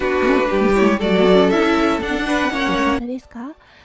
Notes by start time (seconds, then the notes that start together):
0.00 B3 D4 F#4 B4
0.22 A3
0.50 G3 G4
0.74 E4 C#5
0.99 F#3 F#4 A4 D5
1.50 C#4 E4 E5
2.00 D4 F#5
2.27 B4
2.50 A#3 C#4 C#5